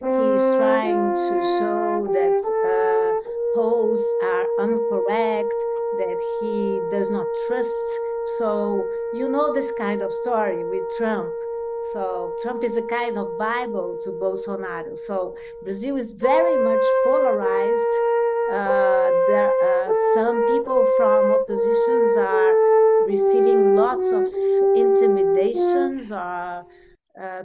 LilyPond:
\new Staff \with { instrumentName = "horn" } { \time 4/4 \tempo 4 = 74 c'4 f'4. g'8 a'4 | ais'1~ | ais'1~ | ais'1~ |
ais'1 | c''4. ais'4. c''4~ | c''8 a'8 ais'8 c''4 ais'4 a'8~ | a'8 g'4 fis'8 g'4. f'8 | }